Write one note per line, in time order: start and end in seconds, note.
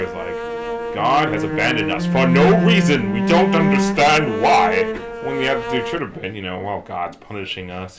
0.00 0.98 A#3
0.98 1.97 D#3
1.97 2.97 F3
2.97 3.94 G3
3.94 4.94 A3
4.97 5.97 A#3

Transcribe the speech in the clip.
is like God has abandoned us for no reason. We don't understand why. When the attitude should have been, you know, well, God's punishing us.